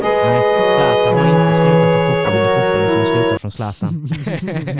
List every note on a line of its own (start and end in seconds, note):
0.00 0.56 G#3
0.00 2.26 G#4
0.00 2.24 B4
0.00 1.13 D#5
0.56 1.12 F#3
1.12 2.25 E3
1.12 3.37 C#5
2.24 3.37 F#3
2.24 2.83 F#4
2.24 3.37 A#4
2.83 3.37 E4